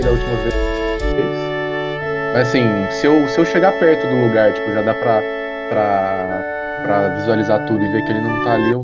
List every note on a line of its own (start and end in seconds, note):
0.00 0.50 F#3
0.00 0.49 F#4
0.00 8.26 A4
0.00 0.99 C#5
0.50 1.00 A3
0.50 0.98 E4
0.98 2.00 D3
0.98 1.98 F#4
0.98 1.99 D5
1.99 6.27 A3
1.99 6.24 C#4
1.99 6.25 E5
6.25 7.98 D4
6.25 6.76 D4
6.25 7.76 F#5
6.76 7.74 D3
7.74 8.73 D4
7.74 8.73 A5
7.98 8.23 E4
8.25 8.73 F#4
8.25 8.48 D5
8.48 8.73 C5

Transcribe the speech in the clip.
ele a última vez. Mas assim, se eu, se eu chegar perto do lugar, tipo, já dá pra, pra, pra visualizar tudo e ver que ele não tá ali, eu